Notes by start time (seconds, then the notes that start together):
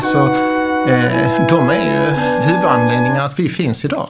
0.00 D#4 F#4 B4 F#5
1.05 E4 G#5
2.15 B3 D4